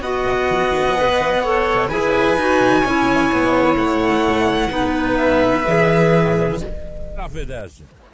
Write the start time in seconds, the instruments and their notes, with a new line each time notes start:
0.00 cello B3, clarinet F#4, viola D#5, violin F#5
0.95 clarinet B4
1.43 clarinet A4, viola C#5
1.87 cello E4, clarinet G#4, viola B4, violin G#5
2.37 cello D#4, clarinet F#4
2.81 cello C#4, clarinet E4, viola C#5
3.32 cello B3
3.75 cello A3, violin F#5
4.69 cello B3, clarinet D#4, viola B4
5.17 violin E5
5.66 cello E3, clarinet G#4